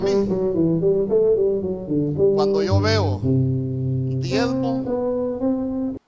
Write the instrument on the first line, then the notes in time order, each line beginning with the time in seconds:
tuba
0.00 G3
0.29 F#3
0.54 E3
0.80 G3
1.09 A3
1.36 G3
1.62 F#3
1.87 D3
2.17 G3
2.69 G2
3.22 C3
4.30 C4
4.86 B3
5.40 C4